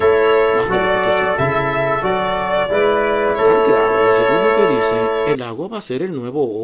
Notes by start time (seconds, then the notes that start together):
0.00 A3 E4 A4 C#5
0.67 F#3 F#4 D5
1.37 C#3 E4 E5
2.02 F#3 F#4 D5
2.69 G#3 E4 B4
3.34 A3 A4 C#5